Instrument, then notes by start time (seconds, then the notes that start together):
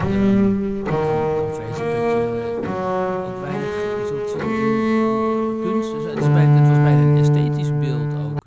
double bass
0.00 G3
0.89 D#3
1.76 A#3
2.66 F#3
3.53 G#3
4.42 A3
6.20 D3